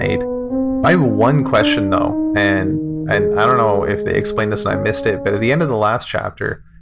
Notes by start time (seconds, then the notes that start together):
0.00 B3
0.49 C4
1.57 D4
2.08 D#4
2.56 D#3
3.11 G#3
4.70 C#4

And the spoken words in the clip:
eight. I have one question though, and and I don't know if they explained this and I missed it, but at the end of the last chapter,